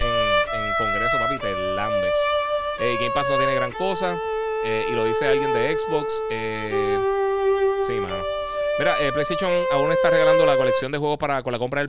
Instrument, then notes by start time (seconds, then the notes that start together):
violin
0.00 D5
0.46 E5
1.40 D5
2.78 C#5
3.73 A4
6.69 G4
8.09 D5
9.46 C5